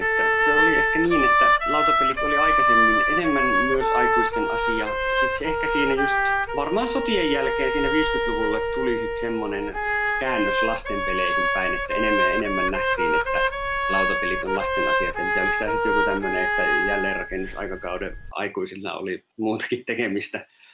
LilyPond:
\new Staff \with { instrumentName = "oboe" } { \time 4/4 \tempo 4 = 111 a'2 d''4 e''4 | d''2 cis''4 a'4 | ais'4 c''4 ais'4 g'4 | ais'1~ |
ais'2 gis'4 c''4 | cis''2 c''4 cis''8 c''8 | ais'8 c''8 cis''4.~ cis''16 ais'16 c''4 | gis'4 ais'4 gis'2 | }